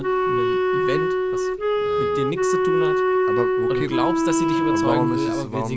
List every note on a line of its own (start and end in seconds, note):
0.00 1.56 F#4
1.57 2.33 G#4
2.33 3.87 F#4
3.87 5.43 E4